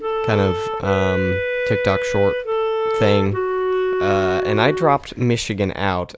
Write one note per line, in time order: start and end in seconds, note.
0.00 0.82 A4
0.83 2.45 B4
2.45 3.27 A4
3.31 4.96 F#4